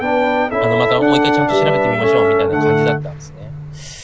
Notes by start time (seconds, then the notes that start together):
0.00 B3 D4 B4 G5
0.48 C#4 E4 A4 E5
0.97 D4 F#5
1.48 G3 B4 E5
1.98 A3 C#4 A4
2.49 D3 A3 F#5